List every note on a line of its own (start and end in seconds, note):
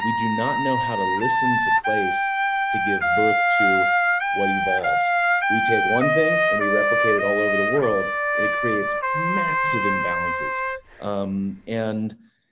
0.00 1.20 A#5
1.21 1.81 A5
1.83 3.00 G5
3.00 4.20 F5
4.20 4.80 G5
4.83 5.41 F5
5.41 6.01 G5
6.01 6.60 D#5
6.60 7.18 D5
7.18 7.78 D#5
7.82 9.02 D5
9.02 10.82 C5